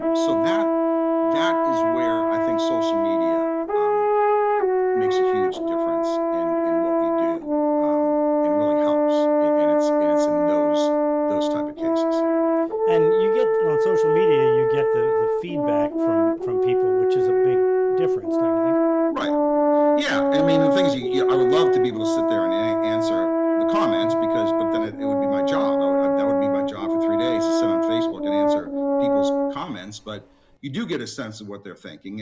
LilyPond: \new Staff \with { instrumentName = "horn" } { \time 4/4 \tempo 4 = 65 e'1 | gis'4 fis'4 e'2 | d'1~ | d'8. e'4 a'2~ a'16~ |
a'8. d'8 e'8 fis'2 e'16~ | e'8. d'4 cis'4 fis'4 e'16~ | e'2. cis'4~ | cis'4 e'4. d'8 cis'4 | }